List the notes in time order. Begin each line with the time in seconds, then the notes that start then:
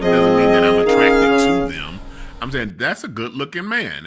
0.00 F3 C4 G#4 D#5
0.84 D#3 C#4 F5
1.27 C#3